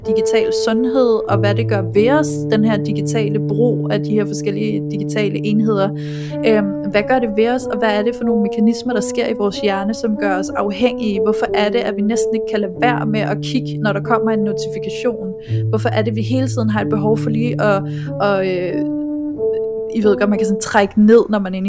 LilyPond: \new Staff \with { instrumentName = "tuba" } { \time 4/4 \tempo 4 = 93 a2 a,4 d4~ | d1~ | d4.~ d16 d'4 cis'4 b16~ | b8. ais4 b4 cis'4 d'16~ |
d'16 cis'8 b8 a8 g4 a4 d16~ | d4.~ d16 a2~ a16 | a,2 d2 | cis'4 d'4 a4 b8 a8 | }